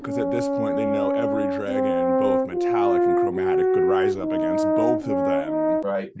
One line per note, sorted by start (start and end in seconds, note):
0.00 1.65 C#4
1.65 2.48 C4
2.51 3.31 F4
3.31 4.15 F#4
4.18 5.01 D#4
5.01 5.42 C#4
5.42 5.83 D#4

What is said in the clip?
because at this point they know every dragon, both metallic and chromatic, could rise up against both of them Right,